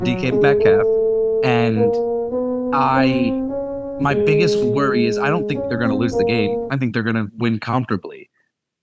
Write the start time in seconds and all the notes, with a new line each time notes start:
0.00 F#3
0.30 G#3
0.58 A3
1.76 A#3
2.30 B3
2.93 C4
3.48 C#4
4.09 G#3
5.54 C#4
5.82 C4
6.12 A#3